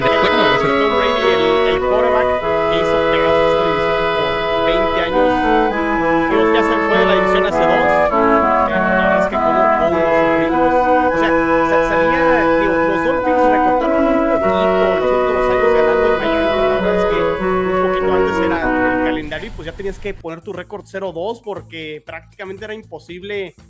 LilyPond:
<<
  \new Staff \with { instrumentName = "flute" } { \time 4/4 \tempo 4 = 100 e''2. dis''4 | e''1~ | e''8 fis''4 gis''4 cis''4 d''8~ | d''8 e''8 d''8 cis''4. d''8 e''8~ |
e''4. fis''4 gis''4.~ | gis''2 fis''4 e''4~ | e''4 dis''2 e''4 | dis''8 cis''2~ cis''8 b'4 | }
  \new Staff \with { instrumentName = "oboe" } { \time 4/4 b'4 cis''2 b'4~ | b'1~ | b'2~ b'8 a'4.~ | a'8 gis'4 e'4 fis'4 e'8~ |
e'8 gis'4 b'2~ b'8~ | b'1 | ais'4 b'2.~ | b'2 ais'4 fis'4 | }
  \new Staff \with { instrumentName = "clarinet" } { \time 4/4 gis'2 fis'2 | gis'1~ | gis'8 dis'4 e'2 fis'8~ | fis'8 b4 cis'8 b8 a4 b8~ |
b8 e'4. dis'8 e'4.~ | e'2 dis'4 e'4 | fis'2. e'8 fis'8 | gis'4 fis'4. e'8 dis'4 | }
  \new Staff \with { instrumentName = "bassoon" } { \time 4/4 e'8 dis'8 cis'8 b8 ais4 b4 | e2.~ e8 e'8~ | e'8 b8 a8 gis8 e8 a8 gis8 fis8~ | fis8 e4 a8 gis8 fis4 gis8~ |
gis8 e4 b4 e4.~ | e2 b4 cis'4 | fis4 b4 ais4 gis4 | fis8 e8 fis4 fis,4 b,4 | }
>>